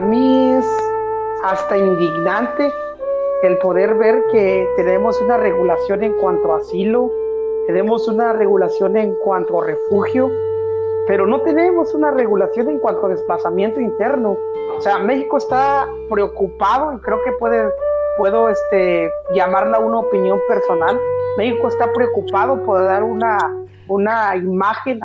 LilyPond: \new Staff \with { instrumentName = "horn" } { \time 4/4 \tempo 4 = 81 a'2 d''2 | cis''4 a'4 b'2 | gis'4 a'2.~ | a'1~ |
a'1~ | a'2. b'8 cis''8 | d''2 cis''4 b'4~ | b'4 ais'4 fis'2 | }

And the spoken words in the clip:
mí es hasta indignante el poder ver que tenemos una regulación en cuanto a asilo, tenemos una regulación en cuanto a refugio, pero no tenemos una regulación en cuanto a desplazamiento interno. O sea, México está preocupado y creo que puede, puedo este, llamarla una opinión personal. México está preocupado por dar una, una imagen